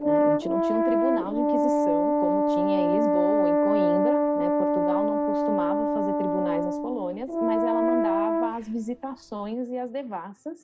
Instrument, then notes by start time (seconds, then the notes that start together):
horn
0.00 D4
0.40 E4
1.25 D4
7.27 E4